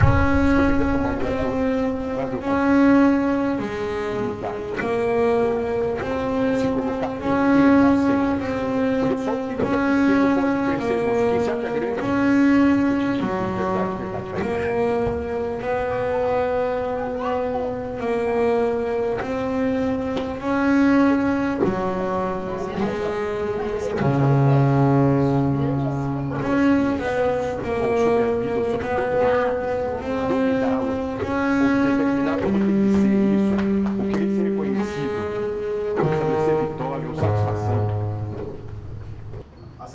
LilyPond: \new Staff \with { instrumentName = "double bass" } { \time 4/4 \tempo 4 = 50 cis'4 c'4 cis'4 gis4 | ais4 c'4 cis'4 c'4 | cis'4 ais4 cis'4 fis4 | ais4 b2 ais4 |
c'4 cis'4 fis4 gis4 | cis2 cis'8 b8 ais4 | b4 c'4 cis'4 g4~ | g4 gis4 dis4 gis,4 | }